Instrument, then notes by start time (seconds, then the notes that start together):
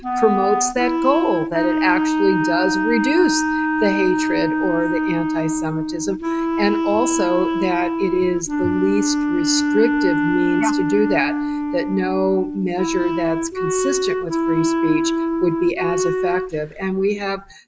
clarinet
0.00 B3
0.75 E4
1.50 D#4
6.19 E4
8.45 D4
12.75 E4
13.51 F#4
14.26 E4
15.74 F#4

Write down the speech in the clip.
promotes that goal, that it actually does reduce the hatred or the anti Semitism, and also that it is the least restrictive means yeah. to do that, that no measure that's consistent with free speech would be as effective. And we have,